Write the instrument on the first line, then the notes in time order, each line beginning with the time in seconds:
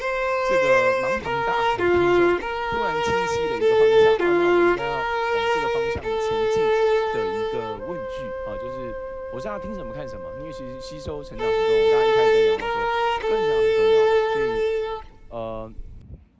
violin
0.00 C5
1.24 A#4
1.78 F4
2.41 A#4
3.60 A4
4.19 F4
4.77 A#4
6.03 A4
7.78 C5
11.38 A4
12.60 A#4
13.22 A4